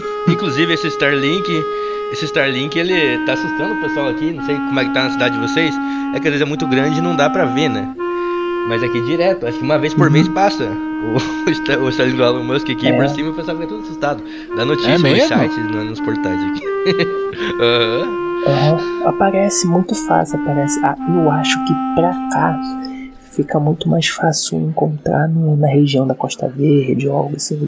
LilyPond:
\new Staff \with { instrumentName = "clarinet" } { \time 4/4 \tempo 4 = 83 gis'1 | dis'2 cis'2~ | cis'4 c'2 f'4~ | f'4 dis'2.~ |
dis'1 | f'4 dis'4 d'4 g'4 | f'2.~ f'8 dis'8 | d'4 c'2. | }